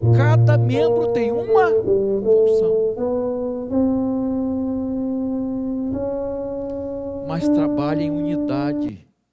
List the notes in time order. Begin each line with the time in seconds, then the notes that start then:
0.01 A#2
0.72 A#3
1.46 A3
1.86 G3
2.24 A3
2.96 B3
3.70 C4
5.93 C#4
7.39 D4